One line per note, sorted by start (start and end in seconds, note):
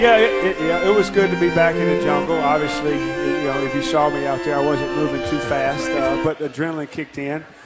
0.00 0.29 C4
0.00 0.28 D#4
0.00 0.52 G4
0.00 0.55 C5
0.28 0.55 A#3
0.28 0.57 D4
0.52 0.83 A3
0.52 1.09 C5
0.52 1.12 F5
0.60 1.72 C4
0.85 1.14 G3
1.12 1.43 F3
1.12 1.73 A#4
1.12 1.70 G5
1.44 1.73 E3
1.70 1.97 F3
1.70 2.26 F4
1.70 1.99 A4
1.70 2.27 C5
1.97 2.26 G3
1.97 2.28 A#4
2.26 2.55 A3
2.26 2.55 C4
2.26 4.57 C5
2.26 2.83 F5
2.55 2.84 A#3
2.55 2.86 D4
2.83 3.12 C4
2.83 3.14 E4
2.83 3.98 G5
3.12 3.41 D4
3.12 3.42 F4
3.41 3.70 E4
3.41 3.70 G4
3.70 3.99 C4
3.70 4.00 E4
3.99 4.27 F4
3.99 5.71 F4
3.99 5.14 A5
4.27 4.55 E4
4.55 4.84 D4
4.55 5.71 D5
4.85 5.14 C4
5.14 5.70 A#3
5.14 6.27 G5
5.70 6.27 C4
5.70 6.27 E4
5.70 5.99 C5
6.01 6.27 A#4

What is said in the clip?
Yeah, it, it, yeah, it was good to be back in the jungle. Obviously, you know, if you saw me out there, I wasn't moving too fast, right. uh, but adrenaline kicked in.